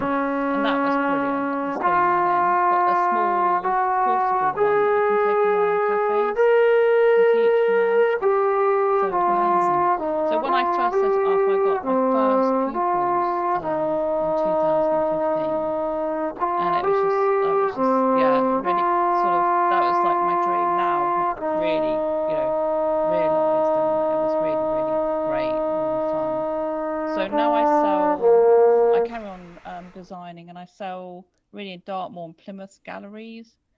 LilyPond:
\new Staff \with { instrumentName = "trombone" } { \time 4/4 \tempo 4 = 66 cis'2 f'2 | fis'4 gis'2 ais'4~ | ais'4 g'4 f'4 dis'8 f'8 | g'4 c'4 f'4 dis'4~ |
dis'2 f'8 g'4 c'8~ | c'8 f'2. dis'8~ | dis'1~ | dis'2 d'4 ais4 | }